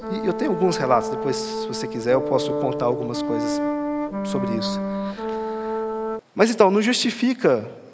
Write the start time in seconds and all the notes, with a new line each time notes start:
0.00 A3
2.06 D3
3.10 D4
4.11 G3
5.15 A3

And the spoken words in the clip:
E eu tenho alguns relatos, depois, se você quiser, eu posso contar algumas coisas sobre isso. Mas então, não justifica